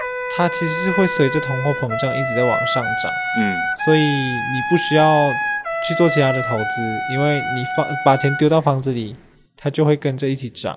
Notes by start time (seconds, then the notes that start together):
0.00 B4
1.89 E5
2.82 F#5
3.78 G#5
5.64 E5
6.57 F#5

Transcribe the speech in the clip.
它其实是会随着通货膨胀一直在往上涨，嗯，所以你不需要去做其他的投资，因为你放把钱丢到房子里，它就会跟着一起涨。